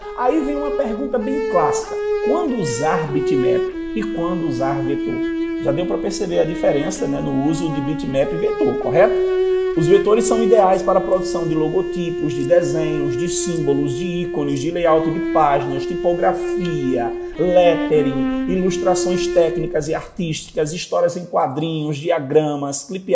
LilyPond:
\new Staff \with { instrumentName = "viola" } { \time 4/4 \tempo 4 = 97 gis'2 a'4 gis'4 | ais'4 fis'4 e'2~ | e'2~ e'16 dis'4 cis'8.~ | cis'4~ cis'16 gis'4 fis'4. f'16~ |
f'16 fis'4 f'2~ f'8.~ | f'1 | e'4 f'2. | dis'8 d'8 c'4 f'2 | }